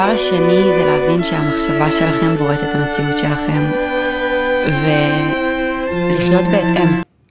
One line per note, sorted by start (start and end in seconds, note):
0.00 1.17 B3
0.00 1.17 F#4
0.00 1.18 B4
0.00 1.18 D5
1.17 2.35 C#4
1.17 2.35 E4
1.17 3.52 A4
1.17 2.36 E5
2.36 4.71 D4
2.36 3.55 D4
2.36 3.53 F#5
3.52 4.69 B3
3.52 4.69 B4
3.52 5.86 G5
4.69 5.87 C4
4.69 5.89 E4
4.69 7.03 C5
5.86 7.03 F3
5.86 6.46 F4
5.86 7.03 A5
6.46 7.03 E4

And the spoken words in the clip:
השני זה להבין שהמחשבה שלכם בוראת את המציאות שלכם. ולחיות בהתאם.